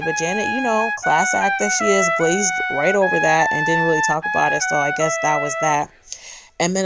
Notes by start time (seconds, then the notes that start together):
0.00 G#5
1.02 F#5
1.41 G5
1.60 F#5
1.79 E5
2.19 F#5
3.00 G#5
3.38 A5
4.21 G#5
4.60 F#5
4.99 E5